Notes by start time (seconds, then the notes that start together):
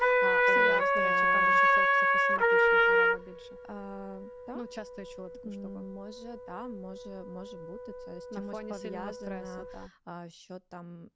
0.00 B4
0.79 C#5
2.39 A#4
3.17 B4